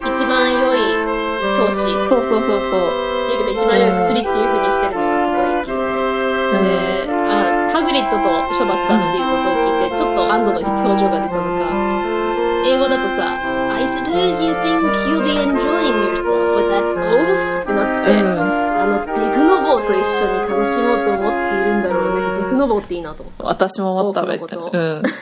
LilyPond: <<
  \new Staff \with { instrumentName = "flute" } { \time 4/4 \tempo 4 = 85 c''2 d''4 e''4~ | e''4 f''4 g''4 f''4 | e''2 f''4 g''4 | a''4 g''4 f''4 g''4 |
a''2 g''2 | f''4 dis''2 d''4 | c''4 dis''4 f''4 g''4 | gis''8 fis''8 f''2 cis''4 | }
  \new Staff \with { instrumentName = "oboe" } { \time 4/4 g'4 a'8 c''4 b'8 c''4~ | c''2 b'4 a'8 b'8 | c''2 a'4 c''4~ | c''2. ais'4 |
c''1~ | c''8 d''4 c''16 ais'16 c''4 ais'4 | gis'4 g'4 f'4 ais'4 | c''4 cis''4 gis'4 ais'4 | }
  \new Staff \with { instrumentName = "clarinet" } { \time 4/4 e'2 g'2~ | g'4 a'4 g'4 f'4 | g'2 f'4 e'4 | f'4 e'4 f'4 e'4 |
f'2. e'4 | a'4 ais'4 f'2~ | f'4 dis'4 ais'8 gis'8 g'4 | gis'2 f'4 fis'4 | }
  \new Staff \with { instrumentName = "bassoon" } { \time 4/4 c'8 b8 a4 g4 c'4 | b4 a4 e'4 d'4 | c'2 d'4 e'4 | f'4 c'8 ais8 a4 g4 |
f8 g8 a8 ais8 c'4 c4 | f4 g4 a4 ais4 | f4 c'4 d'4 dis'4 | gis4 cis'4 cis4 fis4 | }
>>